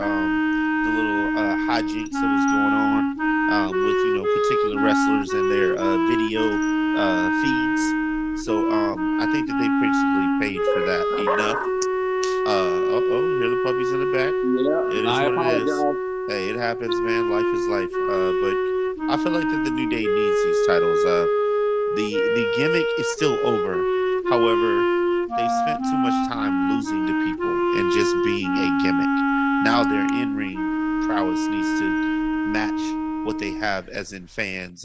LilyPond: \new Staff \with { instrumentName = "clarinet" } { \time 4/4 \tempo 4 = 57 dis'2 cis'4 dis'8 fis'8 | gis'8 cis'8 fis'8 e'8 dis'2 | e'8 dis'8 cis'4 gis'4 fis'4~ | fis'1 |
f'4 fis'4 dis'4 gis'4~ | gis'4 ais'4 gis'8 fis'8 f'4 | ais8 c'8 cis'8 dis'8 f'4 cis'4~ | cis'4 dis'2. | }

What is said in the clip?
um, the little uh, hijinks that was going on um, with you know particular wrestlers and their uh, video uh, feeds. So um, I think that they basically paid for that enough. Uh oh, here are the puppies in the back. Yeah, It is I what it is. Hey, it happens, man. Life is life. Uh, but I feel like that the New Day needs these titles. Uh, the the gimmick is still over. However, they spent too much time losing to people and just being a gimmick. Now their in ring prowess needs to match what they have as in fans